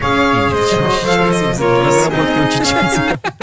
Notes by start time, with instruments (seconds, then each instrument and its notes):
0.00 double bass C#4, clarinet G#4, flute C#5, violin F5
0.49 double bass G#3, flute C5, violin D#5
0.80 double bass F#3
1.02 double bass F3, clarinet A4, violin F5
1.30 violin D#5
1.56 double bass A#3, clarinet F4, flute A#4, violin C#5
2.07 double bass C4, clarinet D#4, flute G#4, violin D#5
2.61 double bass C#4, clarinet C#4, violin F5
2.91 clarinet D#4